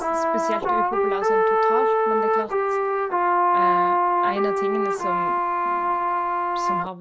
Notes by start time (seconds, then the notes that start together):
0.00 E4
0.64 F4
0.92 G4
1.21 A4
2.50 G4
3.11 F4
4.36 G4
4.99 F4